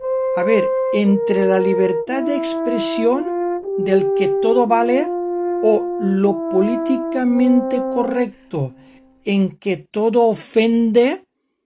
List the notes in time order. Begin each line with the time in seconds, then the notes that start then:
0.00 C5
1.04 A#4
2.07 E4
3.10 F4
3.63 G4
4.67 F4
6.22 E4
7.24 C4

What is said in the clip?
A ver, entre la libertad de expresión del que todo vale o lo políticamente correcto en que todo ofende,